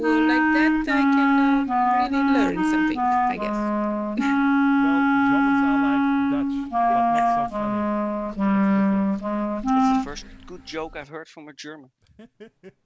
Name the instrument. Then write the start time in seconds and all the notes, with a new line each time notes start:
clarinet
0.00 D#4
0.86 C#4
1.66 B3
2.09 C#4
2.53 D#4
2.93 B3
3.34 G#3
4.17 C#4
6.70 A#3
7.49 G#3
8.35 G3
9.19 G#3
9.62 C4